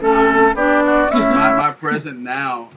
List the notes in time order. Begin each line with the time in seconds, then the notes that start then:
0.00 A3 C#4 A4
0.54 B3 D4 G4 D5
0.85 F#4
1.08 A3 C#4 E4 E5